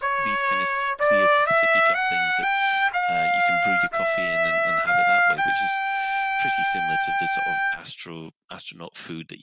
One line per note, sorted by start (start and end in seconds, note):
0.01 0.98 C#5
0.99 1.46 D5
1.46 1.94 E5
1.94 2.41 F#5
2.41 2.90 G5
2.93 3.90 F5
3.92 4.86 E5
4.86 5.35 F5
5.37 7.79 G5